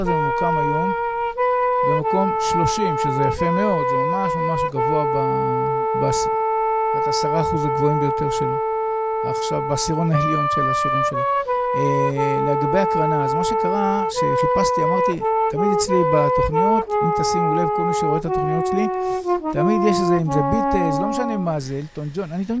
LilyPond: \new Staff \with { instrumentName = "saxophone" } { \time 4/4 \tempo 4 = 89 ais'2 b'4 a'4~ | a'4 b'2 a'4~ | a'1~ | a'2. d''4~ |
d''8 cis''8 b'4 a'2~ | a'4 b'4. a'8 gis'8 b'8~ | b'8 a'8 gis'2 fis'4~ | fis'8 f'16 dis'16 f'4 cis'2 | }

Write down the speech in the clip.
הזה ממוקם היום במקום 30, שזה יפה מאוד, זה ממש ממש גבוה, באחת עשרה אחוז הגבוהים ביותר שלו. עכשיו, בעשירון העליון של השירים שלו. Uh, לגבי הקרנה, אז מה שקרה, שחיפשתי, אמרתי, תמיד אצלי בתוכניות, אם תשימו לב, כל מי שרואה את התוכניות שלי, תמיד יש איזה, אם זה ביטלס, לא משנה מה זה, אלטון ג'ון, אני תמיד